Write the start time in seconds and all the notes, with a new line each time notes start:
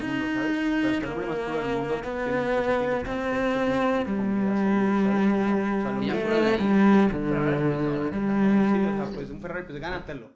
0.00 D#4
1.04 A#3
2.03 B3
3.06 C4
4.05 G3
6.12 A3
6.59 G3
7.12 D3
8.11 G3